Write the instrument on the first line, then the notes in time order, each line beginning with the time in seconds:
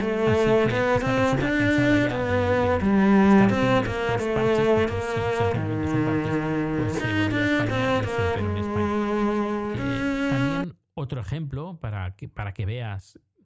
cello
0.00 A3
0.70 B3
1.01 C4
1.40 D4
2.10 B3
2.81 G3
3.49 C4
3.86 A#3
4.18 A3
4.88 A#3
5.55 D#3
6.99 D#4
7.31 D4
7.69 C4
8.03 A#3
8.38 G#3
9.77 C#4